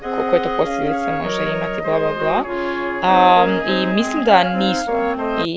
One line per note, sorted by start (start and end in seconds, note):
0.00 0.60 C4
0.00 1.21 G#4
0.00 0.91 D#5
0.00 0.62 F#5
0.60 1.21 C#4
0.60 1.22 F5
0.91 1.82 C#5
1.22 1.83 F#3
1.22 1.84 A#4
1.22 2.42 D#5
1.83 2.44 G#3
1.83 2.14 G#4
1.83 2.42 C5
2.15 2.45 F#4
2.42 3.05 C#3
2.42 3.02 F4
2.42 4.84 G#4
2.42 3.02 C#5
3.02 3.34 C4
3.02 3.33 D#4
3.02 4.24 D#5
3.34 3.64 A#3
3.34 3.63 C#4
3.63 3.93 C4
3.63 3.93 D#4
3.93 4.23 G#3
3.93 4.25 C4
4.23 4.52 C#4
4.23 4.53 C#4
4.23 5.15 F5
4.52 4.82 C4
4.52 4.84 D#4
4.86 5.16 A#3
4.86 5.45 C4
4.86 5.16 C#5
5.16 5.45 A3
5.16 5.45 C5
5.16 5.45 D#5